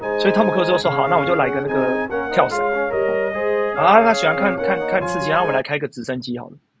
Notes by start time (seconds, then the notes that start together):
0.00 G#3 D#4 C5 G#5
0.83 C#3 C#4 G#4 F5
1.25 C#4
1.44 F#5
1.67 C4 D#4 G#5
2.08 A#3 C#4 A#4 F#5
2.30 D#4 C5
2.49 G#3 F4 C#5 F5
2.73 C#4
2.89 G3 A#4 D#5
3.32 G#3 G#4 C5
3.73 C#4 C#5 F5
4.35 C4
4.57 A#3 C#4 F#5
4.79 D#4
5.00 F3 F4 G#5
5.19 F#3
5.38 G#3 D#4 C5